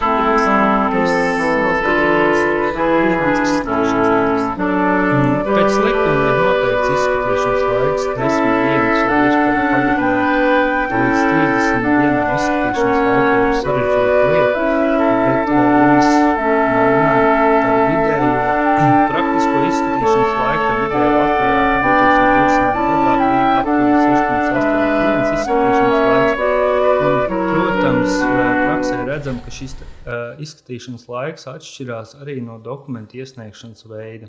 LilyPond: <<
  \new Staff \with { instrumentName = "flute" } { \time 4/4 \tempo 4 = 66 a'2 b'2 | a'4 d''2.~ | d''4 e''4 fis''4 g''4~ | g''4 fis''2 d''4 |
e''4 fis''4 e''2 | fis''8 g''8 a''2 fis''4 | g''4 a''8 g''8 fis''4 e''4 | fis''8 e''8 d''4 cis''8 b'4. | }
  \new Staff \with { instrumentName = "oboe" } { \time 4/4 e'4 a'2 gis'4 | e'4 a'4 b'2~ | b'4 a'2 b'4 | a'4. b'8 cis''4 b'4~ |
b'8 a'2.~ a'8~ | a'2 cis''4 d''4~ | d''4. e''8 a'4 b'4 | cis''4. b'8 ais'4 fis'4 | }
  \new Staff \with { instrumentName = "clarinet" } { \time 4/4 c'2 f'4 e'8 d'8 | cis'4 d'4 g'4. fis'8 | g'4 e'4 d'2 | e'4 d'4 cis'4 fis'4 |
e'4 d'4 cis'2 | d'4 e'4 a'2 | d'4 e'4 d'2 | cis'4 fis'4 e'8 d'4. | }
  \new Staff \with { instrumentName = "bassoon" } { \time 4/4 a8 g8 f8 e8 d4 e4 | a,4 fis4 g8 a8 b4~ | b4 cis'4 d'8 cis'8 b4 | cis'4 d'4 ais4 b4 |
cis'4 d'4 a2 | d'4 cis'4 a4 d'8 cis'8 | b4 cis'4 d'4 gis4 | ais4 b4 fis4 b,4 | }
>>